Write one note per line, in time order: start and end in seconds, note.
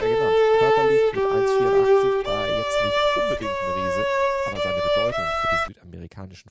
0.00 1.13 A4
1.14 2.24 G4
2.24 3.38 D5
3.41 4.54 C#5
4.55 5.11 D5
5.11 5.68 E5